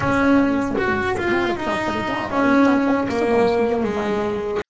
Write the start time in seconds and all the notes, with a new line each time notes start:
0.00 C#4
0.77 F#4
1.17 F4
1.56 D#4
2.30 C#4
3.08 A#3
3.83 G#3